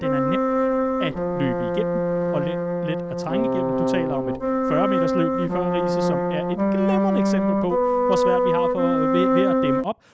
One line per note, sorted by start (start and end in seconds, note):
0.00 1.09 C4
1.14 3.27 F3
3.27 4.36 C3
4.38 5.47 C4
5.48 6.56 F3
6.56 7.65 G3
7.68 8.75 B3
8.75 9.84 C4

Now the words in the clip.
den er nem at løbe igennem og let, let at trænge igennem. Du taler om et 40 meters løb lige før, Riese, som er et glimrende eksempel på, hvor svært vi har for, øh, ved, ved at dæmme op.